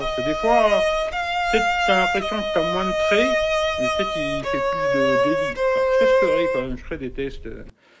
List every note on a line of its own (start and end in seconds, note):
0.00 1.11 D#5
1.12 2.20 F5
2.20 4.42 D#5
4.43 5.55 C#5
5.55 6.66 C5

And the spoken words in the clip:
Parce que des fois, peut-être tu as l'impression que tu as moins de traits, mais peut-être il fait plus de débit. Alors je testerai quand même, je ferai des tests euh,